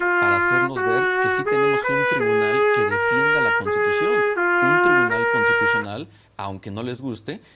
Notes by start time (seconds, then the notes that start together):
0.00 F4
0.75 F#4
1.45 G#4
1.83 B4
2.20 G#4
2.90 A#4
3.65 G#4
4.36 F4
5.09 A#4